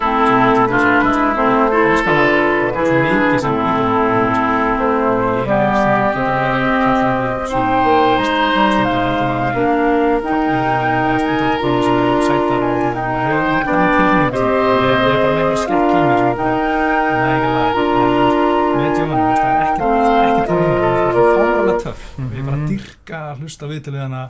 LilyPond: <<
  \new Staff \with { instrumentName = "flute" } { \time 4/4 \tempo 4 = 88 a'4 b'4 c''4 b'4~ | b'4 a'2 c''4 | d''4 dis''2 g''4 | ais''4 f''2 g''4~ |
g''8 gis''8 ais''4. gis''8 g''4~ | g''4 dis''2 f''4 | g''4. gis''8 ais''4. gis''8 | g''4 f''4 dis''4 d''4 | }
  \new Staff \with { instrumentName = "oboe" } { \time 4/4 e'4 f'8 e'4 a'4. | gis'4 e'2. | g'2. c''4~ | c''2 ais'2~ |
ais'2.~ ais'8 c''8 | d''4 c''2 ais'4~ | ais'1~ | ais'4 c''4 ais'8 a'8 ais'4 | }
  \new Staff \with { instrumentName = "clarinet" } { \time 4/4 c'4 d'4 c'8 e'8 f'4 | e'8 d'8 c'2. | b4 c'2 dis'4~ | dis'2 d'4 dis'4~ |
dis'4 f'2 dis'4 | d'4 g'4 gis'4 f'4 | dis'2 f'2 | dis'4 c'4 f'2 | }
  \new Staff \with { instrumentName = "bassoon" } { \time 4/4 a4. gis8 a4 d4 | e4 a,2 a4 | g4 c'2~ c'8 ais8 | gis8 g8 gis4 ais4 dis'4~ |
dis'4 d'2 dis'4 | b4 c'2 d'4 | dis'2 d'2 | dis'4 a4 f4 ais4 | }
>>